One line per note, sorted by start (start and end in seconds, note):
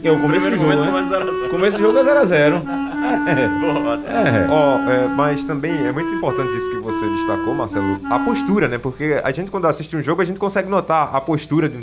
0.00 0.56 D4
0.56 1.15 C#4
1.16 1.73 F#4
1.73 2.29 E4
2.29 2.58 D4
2.61 2.90 C#4
2.90 4.06 D4
4.06 5.65 C#4
5.65 5.94 D4
5.95 6.24 E4
6.24 6.83 F#4
6.84 7.68 E4
7.68 7.97 D4
8.00 8.58 C#4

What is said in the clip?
É o começo do jogo, né? Começa 0x0. Começo do jogo é 0x0. É. Boa, é. Oh, é, mas também é muito importante isso que você destacou, Marcelo, a postura, né? Porque a gente, quando assiste um jogo, a gente consegue notar a postura de um